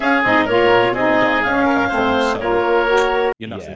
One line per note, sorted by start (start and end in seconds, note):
0.00 0.24 C#4
0.00 0.23 C#4
0.00 0.45 G#4
0.00 0.22 F5
0.23 0.46 C4
0.23 0.48 D#4
0.23 0.47 D#5
0.45 0.94 A#3
0.45 0.96 F4
0.45 0.92 A#4
0.45 0.94 C#5
0.93 1.41 C4
0.93 1.44 D#4
0.93 1.65 G#4
0.93 1.42 D#5
1.42 1.91 C#4
1.42 1.90 C#4
1.42 2.37 F5
1.65 1.88 A#4
1.88 2.39 A3
1.88 2.38 C4
1.88 2.36 C5
2.37 3.33 A#3
2.37 2.87 F4
2.37 3.33 A#4
2.37 3.33 C#5
2.87 3.33 F#4